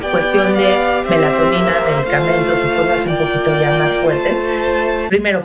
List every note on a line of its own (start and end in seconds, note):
0.00 1.04 B3
0.00 2.03 G4
0.00 1.02 D5
0.00 0.53 G5
0.54 1.05 F5
1.04 1.55 C4
1.04 3.06 C5
1.04 2.05 E5
1.56 2.02 A#3
2.02 3.04 A3
2.02 5.10 F4
2.02 3.06 F5
3.06 4.09 A#3
3.06 4.07 D5
3.06 4.08 G5
4.07 5.10 A3
4.07 5.08 C5
4.07 5.10 A5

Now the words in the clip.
cuestión de melatonina, medicamentos y cosas un poquito ya más fuertes, primero